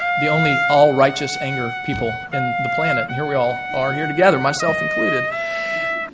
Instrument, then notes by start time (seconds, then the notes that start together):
trumpet
0.00 F5
0.76 F#5
2.31 F5
3.08 F#5
4.59 D#5
5.31 E5